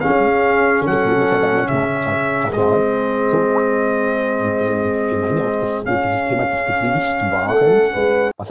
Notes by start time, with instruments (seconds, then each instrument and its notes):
0.00 trombone C#4, tuba C#4, horn G#4, trumpet F5
0.86 tuba F#3, horn A4, trumpet F#5
1.66 tuba C#3, horn G#4, trumpet E5
2.51 tuba G#3, trombone C4, trumpet D#5
5.83 trombone C#4, tuba C#4, trumpet F5
7.48 tuba A3, horn A4, trumpet F#5
7.92 tuba G#3, horn B4